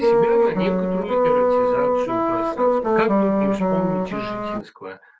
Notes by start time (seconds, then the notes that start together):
0.00 A#3
0.54 F#3
1.07 B3
2.06 E4
2.55 B3
2.83 A3
3.07 G3
3.58 F#3
4.10 G#3